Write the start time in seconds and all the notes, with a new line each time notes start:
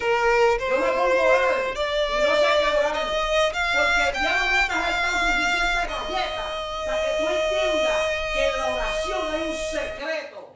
0.00 A#4
0.58 C5
1.75 D5
2.94 D#5
3.53 F5
4.14 G5
4.69 F5
5.88 D#5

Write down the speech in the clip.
Yo me pongo a orar y no sé qué orar. Porque el diablo no te ha saltado suficiente galleta para que tú entiendas que en la oración hay un secreto.